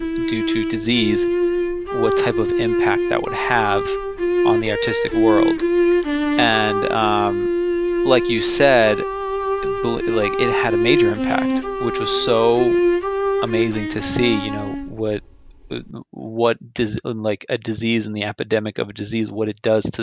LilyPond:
\new Staff \with { instrumentName = "viola" } { \time 4/4 \tempo 4 = 129 e'2 f'2 | g'4 f'2 g'4~ | g'4 f'4 ais'4 e'4 | f'4 d'4 g'4 f'4~ |
f'2. g'4~ | g'4. f'8 g'4 f'4 | c'4 g'2 f'4 | g'4 f'8 dis'8 cis'2 | }